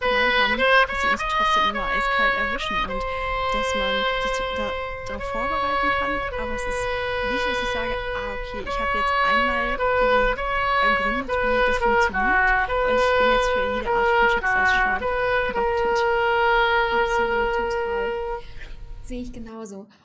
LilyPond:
\new Staff \with { instrumentName = "oboe" } { \time 4/4 \tempo 4 = 104 b'4 c''8 cis''8 dis''4 cis''4~ | cis''8 dis''8 c''2.~ | c''4 cis''2 b'4~ | b'2. cis''4~ |
cis''4 b'4 cis''4. b'8~ | b'8 ais'8 fis'4 b'2 | ais'4 fis'4 b'4 ais'4~ | ais'1 | }